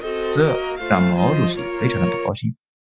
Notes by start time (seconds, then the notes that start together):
0.00 C4 F#4 A4 D#5
0.39 A#3 A#4
0.76 A3 F4 C5 F5
1.17 F3 D#5
1.54 A#3 A#4 C#5